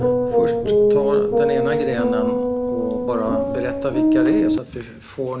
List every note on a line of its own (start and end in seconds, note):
0.00 0.31 B3
0.31 0.64 A#3
0.64 1.29 G#3
1.31 1.97 A#3
1.97 3.27 B3
3.29 3.93 C#4
3.93 4.58 D#4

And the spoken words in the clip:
først ta den ene grenen og bare berette hvilke det er, så at vi får